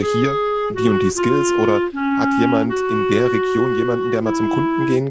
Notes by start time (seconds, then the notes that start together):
0.00 G#4
0.73 F#4
1.14 F4
1.91 C#4
2.67 F#4
4.22 E4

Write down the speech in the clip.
hier die und die Skills oder hat jemand in der Region jemanden, der mal zum Kunden gehen